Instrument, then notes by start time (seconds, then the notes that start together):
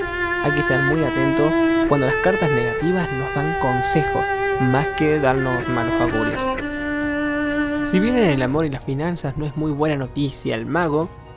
cello
0.00 F4
0.94 E4
1.89 A4
2.80 G4
5.38 F4
5.62 E4
6.10 D4
6.35 C4
6.59 D4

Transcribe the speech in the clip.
hay que estar muy atento cuando las cartas negativas nos dan consejos, más que darnos malos augurios. Si bien en el amor y las finanzas no es muy buena noticia el mago,